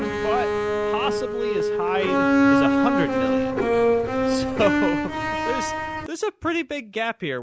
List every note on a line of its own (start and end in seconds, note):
0.00 2.03 G#3
2.05 3.06 C#4
3.06 3.57 C4
3.60 4.06 A#3
4.06 4.57 C4
4.59 5.08 D4
5.08 6.06 D#4